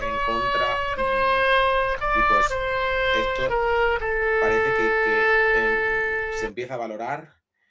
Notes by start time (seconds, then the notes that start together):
0.00 C#5
0.97 C5
2.00 D5
2.49 C5
3.49 A#4
4.00 A4